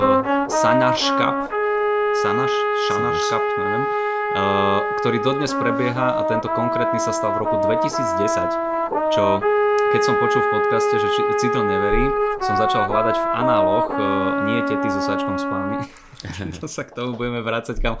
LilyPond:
\new Staff \with { instrumentName = "trombone" } { \time 4/4 \tempo 4 = 121 c'8 cis'8 dis'4 cis'4 gis'4~ | gis'1~ | gis'2. cis'4 | dis'4 e'2 dis'4 |
e'2 dis'4 gis'4~ | gis'1~ | gis'4 fis'4 e'4 dis'4 | cis'1 | }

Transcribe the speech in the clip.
Sanash Cup, Sanaš, Sanaš. Cup, neviem, uh, ktorý dodnes prebieha a tento konkrétny sa stal v roku 2010, čo keď som počul v podcaste, že Citron neverí, som začal hľadať v análoch uh, nie tety so sačkom spálni. to sa k tomu budeme vrácať kam.